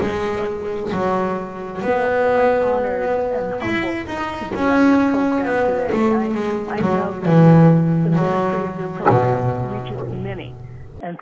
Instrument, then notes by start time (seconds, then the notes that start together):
double bass
0.00 G#3
0.92 F#3
1.81 B3
3.60 E4
4.06 D#4
4.54 C#4
5.44 B3
5.92 A3
6.34 G#3
6.81 F#3
7.26 E3
8.15 F#3
9.09 B2